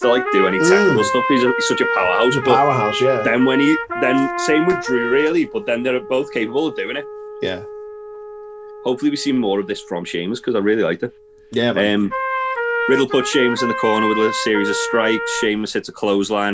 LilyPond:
\new Staff \with { instrumentName = "trumpet" } { \time 4/4 \tempo 4 = 124 fis'8 gis'8 ais'4 c''4 ais'4~ | ais'4 gis'2 ais'4 | f'2 ais'4 gis'4~ | gis'1~ |
gis'1~ | gis'1~ | gis'4 c''4 ais'4 gis'8 ais'8 | c''2 ais'2 | }